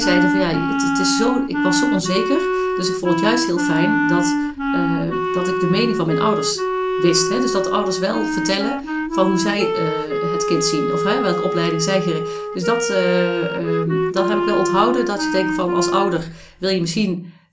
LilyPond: \new Staff \with { instrumentName = "clarinet" } { \time 4/4 \tempo 4 = 119 d'4 cis'2 d'4 | fis'2 e'4 d'4~ | d'4 cis'4 fis'2 | gis'4 fis'2. |
dis'4 cis'8 dis'8 e'4 a'4 | gis'1~ | gis'4 ais'2 gis'8 fis'8 | f'2 dis'4 f'4 | }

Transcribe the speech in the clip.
zeiden van ja, het, het is zo, ik was zo onzeker. Dus ik vond het juist heel fijn dat, eh, dat ik de mening van mijn ouders wist. Hè? Dus dat de ouders wel vertellen van hoe zij het kind zien. Of hè, welke opleiding zij gericht. Dus dat, eh, ehm, dat heb ik wel onthouden. Dat je denkt van als ouder wil je misschien